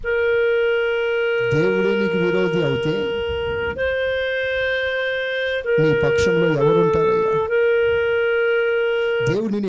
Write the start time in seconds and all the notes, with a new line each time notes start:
0.03 A#4
3.76 C5
5.63 A#4
6.57 A4
7.48 A#4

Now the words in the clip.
దేవుడే నీకు విరోధి అవుతే నీ పక్షంలో ఎవరుంటారయ్యా? దేవుడిని